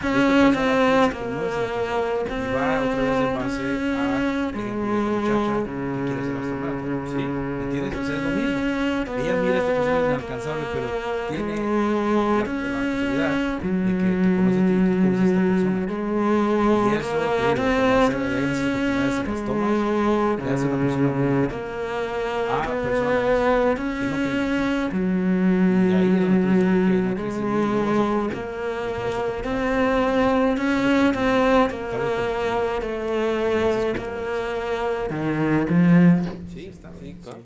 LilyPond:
\new Staff \with { instrumentName = "cello" } { \time 4/4 \tempo 4 = 53 cis'8 c'8 ais4 c'4 cis'4 | gis4 cis2 cis'4 | b4 ais4 gis4 cis'4 | fis2 gis4 ais8 c'8 |
cis'4 gis4 cis4 ais4 | b4 cis'4 fis2 | gis4 ais4 c'4 cis'8 c'8 | ais4 a4 ais4 dis8 f8 | }